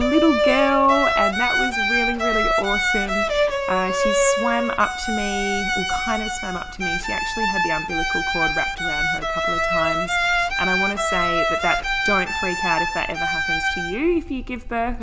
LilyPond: \new Staff \with { instrumentName = "violin" } { \time 4/4 \tempo 4 = 137 d''2 e''4 fis''4 | g''4 e''4 fis''4 e''8 d''8 | cis''2. fis''4~ | fis''2.~ fis''8 g''8 |
a''2 g''2 | fis''4 e''2 f''4 | g''4 e''4. f''8 g''4 | a''2 g''2 | }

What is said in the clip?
little girl, and that was really, really awesome. Uh, she swam up to me, or kind of swam up to me. She actually had the umbilical cord wrapped around her a couple of times, and I want to say that that don't freak out if that ever happens to you if you give birth